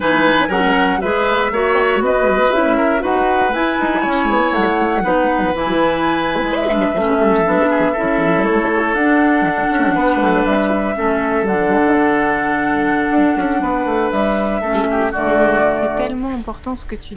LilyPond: <<
  \new Staff \with { instrumentName = "flute" } { \time 4/4 \tempo 4 = 119 gis''4 fis''4 e''2 | dis''4 e''4 fis''4 gis''4~ | gis''4 fis''2 gis''4~ | gis''4 e''2.~ |
e''8. cis''4 fis''2~ fis''16~ | fis''8. e''2 fis''4~ fis''16~ | fis''1 | e''2 d''2 | }
  \new Staff \with { instrumentName = "oboe" } { \time 4/4 b'4 ais'4 b'4 cis''4 | b'4. ais'8 b'2 | cis''2 b'2~ | b'2~ b'16 a'4 gis'8 a'16~ |
a'2.~ a'8. b'16~ | b'4.~ b'16 a'2~ a'16~ | a'2. b'4~ | b'4 a'8 g'8 fis'2 | }
  \new Staff \with { instrumentName = "clarinet" } { \time 4/4 dis'4 cis'4 gis'4 fis'4~ | fis'4 e'4 fis'4 e'4~ | e'2 dis'4 e'4~ | e'4~ e'16 d'8 cis'4 d'4 e'16~ |
e'4.~ e'16 d'2~ d'16~ | d'4.~ d'16 cis'4 d'4~ d'16~ | d'1~ | d'4 cis'4 a2 | }
  \new Staff \with { instrumentName = "bassoon" } { \time 4/4 e4 fis4 gis4 ais4 | b4 cis'4 dis'4 e'8 dis'8 | cis'8 b8 a4 b4 e4~ | e8. gis4 a4 b4 cis'16~ |
cis'8. a4 d'4. cis'8 b16~ | b16 a8 g4 a4 d4~ d16~ | d2 d'8 cis'8 b8 a8 | g4 a4 d2 | }
>>